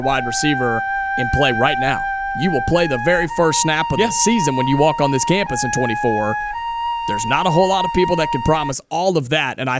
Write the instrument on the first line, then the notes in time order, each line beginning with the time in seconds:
flute
0.00 G5
2.71 G#5
3.27 A#5
5.45 G#5
6.52 A#5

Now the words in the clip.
wide receiver and play right now, you will play the very first snap of yeah. the season when you walk on this campus in 24 there's not a whole lot of people that can promise all of that, and I